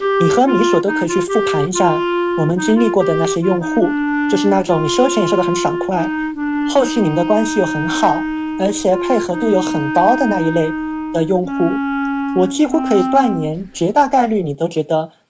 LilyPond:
\new Staff \with { instrumentName = "clarinet" } { \time 4/4 \tempo 4 = 142 g'4 f'4 dis'8 f'8 g'4 | f'2 dis'8 f'8 g'4 | f'8 dis'8 d'2 f'4~ | f'2 dis'4 d'4 |
dis'1~ | dis'4 f'4 dis'2~ | dis'2. cis'4~ | cis'2 c'2 | }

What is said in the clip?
你和米索都可以去复盘一下我们经历过的那些用户，就是那种你收钱也收的很爽快，后续你们的关系又很好。而且配合度又很高的那一类的用户，我几乎可以断言，绝大概率你都觉得，